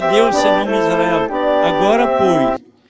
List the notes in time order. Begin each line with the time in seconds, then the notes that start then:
0.00 C4 G4 E5
0.32 B3 D4 D5
0.64 A3 E4 A4 C5
1.28 B3 D4 G4 D5
1.92 C4 E5
2.24 E4